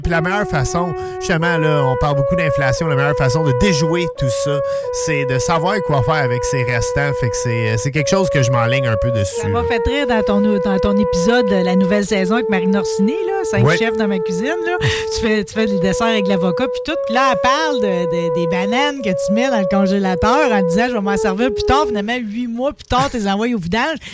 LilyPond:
\new Staff \with { instrumentName = "horn" } { \time 4/4 \tempo 4 = 87 fis'2 b'4 cis''4 | b'2 cis''4 b'4~ | b'2.~ b'8 cis''8~ | cis''4. ais'4 b'4.~ |
b'4. a'2~ a'8~ | a'2~ a'8 b'4.~ | b'8 cis''4 b'2 cis''8~ | cis''4 b'4. a'8 gis'4 | }